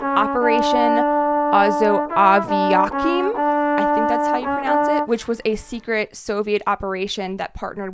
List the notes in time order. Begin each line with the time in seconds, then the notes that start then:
0.00 C#4
0.40 D4
2.09 E4
2.47 D4
2.91 C#4
3.36 D4
4.43 C#4
4.66 D4